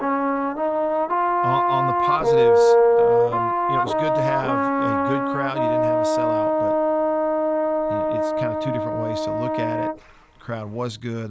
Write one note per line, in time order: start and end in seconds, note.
0.00 0.56 C#4
0.56 1.09 D#4
1.09 2.20 F4
2.22 3.31 A#3
3.31 3.86 F4
3.88 4.43 D#4
4.45 5.53 C#4
5.53 9.97 D#4